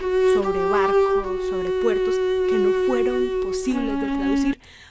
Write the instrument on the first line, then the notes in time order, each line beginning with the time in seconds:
viola
0.00 F#4
0.43 G4
1.23 F#4
3.71 C#4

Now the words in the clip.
sobre barcos, sobre puertos, que no fueron posibles de traducir